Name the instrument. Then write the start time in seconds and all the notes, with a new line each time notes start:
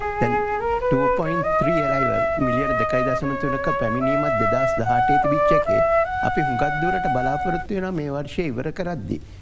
flute
0.00 G#4
0.60 A#4
0.80 B4
1.24 C#5
1.43 D#5
1.62 E5
2.39 D#5
3.22 C#5
4.00 E5
4.83 F#5
5.23 D5
5.65 E5
6.04 F#5